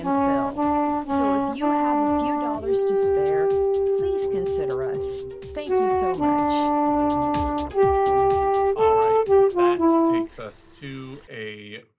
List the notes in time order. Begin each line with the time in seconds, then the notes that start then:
0.00 C#4
0.52 D4
1.03 C#4
1.56 D4
2.59 G4
5.64 F#4
6.15 D4
7.72 G4
8.74 A4
9.24 G4
9.51 F4
9.76 E4